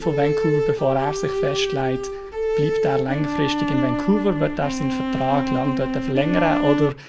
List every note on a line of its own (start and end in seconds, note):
0.02 0.77 A4
0.77 2.31 G4
2.31 3.07 A4
3.07 4.61 D4
4.61 6.14 C4
6.14 6.91 D4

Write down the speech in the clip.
von Vancouver, bevor er sich festlegt, bleibt er längerfristig in Vancouver, wird er seinen Vertrag lang dort verlängern oder